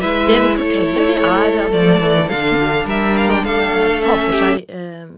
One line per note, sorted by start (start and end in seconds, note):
0.00 0.59 G#3
0.00 1.70 E4
0.00 0.57 B4
0.00 0.56 E5
0.56 1.72 A3
0.56 2.86 A4
0.56 1.70 C#5
1.70 1.99 F3
1.70 2.27 A3
1.70 2.28 D5
1.99 2.28 E3
2.28 2.84 D3
2.28 4.02 D4
2.28 2.86 F5
2.84 3.42 G3
2.84 3.43 A#4
2.84 3.17 E5
3.17 3.30 F5
3.30 3.44 G5
3.43 4.57 A3
3.43 4.29 A4
3.43 4.01 F5
4.01 4.57 C#4
4.01 4.57 E5
4.31 4.57 G4